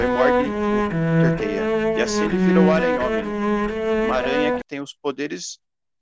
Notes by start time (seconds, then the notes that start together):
0.00 B3
0.44 G#3
0.91 E3
1.38 A3
2.06 G#3
2.31 F#3
2.77 B3
3.03 A3
3.23 G#3
3.69 A3
4.14 B3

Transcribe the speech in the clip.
Aí morde o Peter Teia. E assim ele vira o Aranha-Homem. Uma aranha que tem os poderes